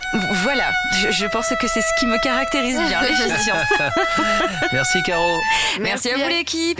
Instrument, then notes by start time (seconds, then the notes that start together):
violin
0.00 F#5
1.19 E5
2.73 F#5
3.29 G#5
3.89 E5
4.53 F#5
5.09 A5